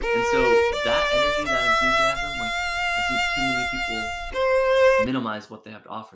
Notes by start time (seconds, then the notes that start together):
0.02 A#4
0.72 D5
1.45 E5
2.15 F5
4.33 C5